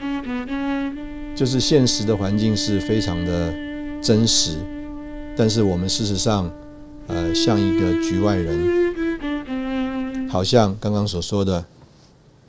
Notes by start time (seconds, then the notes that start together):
0.00 C#4
0.25 B3
0.47 C#4
0.94 D4
7.09 E4
8.48 F4
8.95 E4
9.21 D4
9.46 C4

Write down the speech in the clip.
就是现实的环境是非常的真实，但是我们事实上，呃，像一个局外人，好像刚刚所说的，